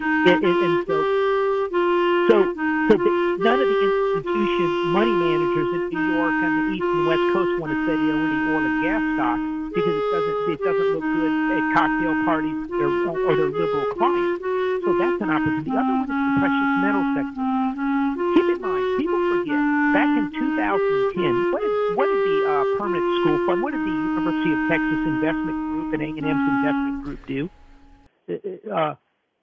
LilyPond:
\new Staff \with { instrumentName = "clarinet" } { \time 4/4 \tempo 4 = 71 dis'8 f'8 g'4 f'4 dis'8 f'8 | g'4 f'2 dis'4 | f'4 dis'2~ dis'8 gis'8~ | gis'8 g'8 dis'2 f'8 fis'8 |
gis'8 f'8 fis'8 f'8 dis'8 c'8 cis'4~ | cis'8 c'8 cis'8 f'8 fis'8 f'8 d'4 | dis'8 g'8 f'8 gis'8 g'4 f'4 | dis'2. cis'4 | }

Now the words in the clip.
and, and, so so so the, none of the institutions, money managers in New York on the east and west coast want to say they own the oil and gas stocks because it doesn't it doesn't look good at cocktail parties their, or their liberal clients. So that's an opportunity. The other one is the precious metal sector. Keep in mind, people forget. Back in 2010, what did what did the uh, permanent school fund, what did the University of Texas Investment Group and A and M's Investment Group do? Uh, uh